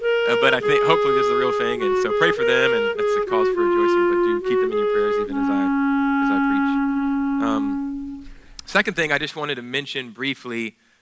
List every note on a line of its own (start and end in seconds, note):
0.00 0.59 A#4
0.60 1.77 G#4
1.77 2.06 F#4
2.06 2.35 G#4
2.36 2.95 A#4
2.95 3.24 G#4
3.26 3.53 F#4
3.53 4.41 F4
4.41 4.68 F#4
4.68 5.27 G#4
5.27 8.21 C#4